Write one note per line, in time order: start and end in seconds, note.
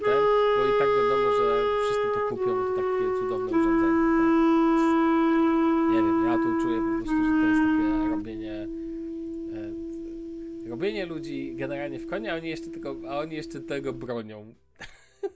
0.00 2.33 G#4
2.33 3.50 F#4
3.50 7.03 E4
7.04 8.21 D#4
8.21 14.06 E4